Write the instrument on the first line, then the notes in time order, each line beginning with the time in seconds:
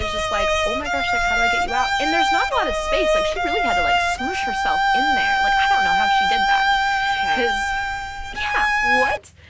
violin
0.00 D#5
0.84 F5
1.67 G5
2.51 D#5
3.35 F5
4.17 G5
8.35 G#5